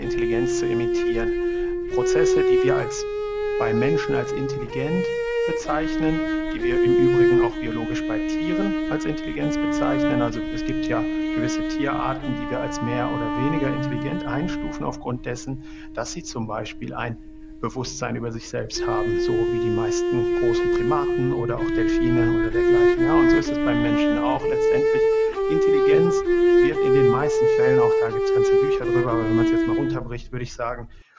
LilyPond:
\new Staff \with { instrumentName = "viola" } { \time 4/4 \tempo 4 = 64 f'2 fis'4 gis'4~ | gis'4 ais'4 dis'4 f'4 | dis'2 d'4 dis'4~ | dis'4 d'2. |
dis'1 | f'2. e'4 | f'8 e'8 d'4 a'4 g'4 | f'8 g'8 a'4 g'8. f'16 e'4 | }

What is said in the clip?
Intelligenz zu imitieren. Prozesse, die wir als bei Menschen als intelligent bezeichnen, die wir im Übrigen auch biologisch bei Tieren als Intelligenz bezeichnen. Also es gibt ja gewisse Tierarten, die wir als mehr oder weniger intelligent einstufen aufgrund dessen, dass sie zum Beispiel ein Bewusstsein über sich selbst haben, so wie die meisten großen Primaten oder auch Delfine oder dergleichen. Ja, und so ist es beim Menschen auch. Letztendlich Intelligenz wird in den meisten Fällen, auch da gibt es ganze Bücher drüber, aber wenn man es jetzt mal runterbricht, würde ich sagen,